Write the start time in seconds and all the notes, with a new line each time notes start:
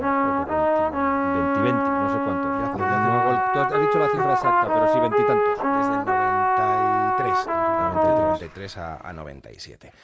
0.00 C#4
0.47 D#4
0.92 C#4
2.78 F#4
3.71 G#4
4.18 F#4
4.43 F4
4.67 D#4
5.11 G#4
5.61 C#4
6.06 F#4
7.47 E4
7.93 D#4